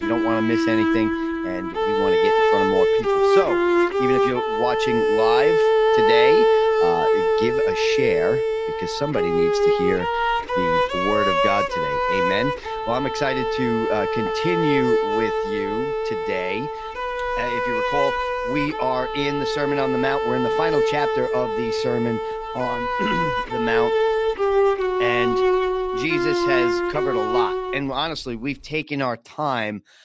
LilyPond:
\new Staff \with { instrumentName = "violin" } { \time 4/4 \tempo 4 = 69 e'2 a'4. g'8 | f'8 g'8 a'2.~ | a'2~ a'8 gis'4 ais'8 | b'8 cis''4 b'4 a'4.~ |
a'2.~ a'8 b'8~ | b'4. a'2~ a'8~ | a'2 b'4 a'4 | g'8 fis'4. f'4 fis'4 | }